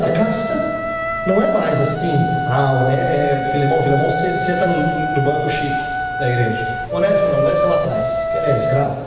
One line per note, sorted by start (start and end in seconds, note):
0.00 1.94 E5
1.94 6.86 F#5
6.88 7.86 D5
7.87 8.83 E5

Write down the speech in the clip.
da casta? Não é mais assim. Ah, é, Filemão, Filemão senta no, no banco chique da igreja. Onésimo não, Onésimo é lá atrás. Que é escravo?